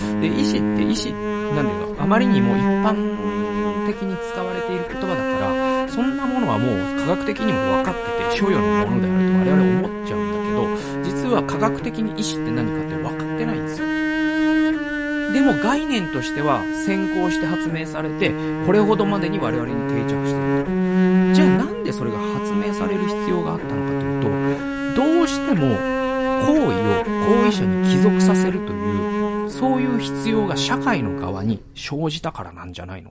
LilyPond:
\new Staff \with { instrumentName = "cello" } { \time 4/4 \tempo 4 = 61 gis,4 gis4 g4 gis4 | ais4 c'4 cis'4. c'8 | ais8 gis8 fis4 gis4 cis4 | dis2 dis'4 d'4 |
dis'2 dis2 | cis4 fis4 gis2 | cis4 cis'4 c'4 ais8 gis8 | fis4 gis4 cis2 | }